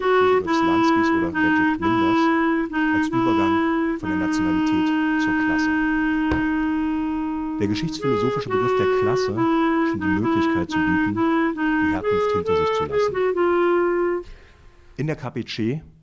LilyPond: \new Staff \with { instrumentName = "clarinet" } { \time 4/4 \tempo 4 = 135 fis'4 e'2 dis'4 | e'2 dis'4 e'4~ | e'4 dis'2.~ | dis'1~ |
dis'2 gis'4 fis'4~ | fis'4 e'4. dis'8 e'4 | dis'4 e'4 dis'4 gis'4 | a'4 gis'8 fis'8 f'2 | }